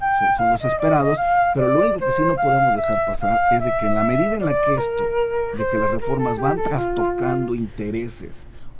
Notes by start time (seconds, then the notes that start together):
0.00 G5
0.38 F5
0.60 D#5
0.79 D5
1.01 D#5
1.16 F5
1.57 D5
2.00 C5
2.37 F5
2.76 E5
3.20 F5
3.59 E5
4.40 D5
4.77 A#4
5.58 C5
6.00 A#4
6.18 A4
6.37 G4
6.56 A4
6.76 F4